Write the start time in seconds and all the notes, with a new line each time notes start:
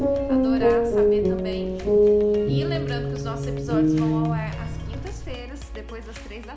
0.00 C#4
0.28 C4
0.61 A#3
0.91 G#3
1.22 F#3
1.85 G#3
2.47 C#3
3.68 D#3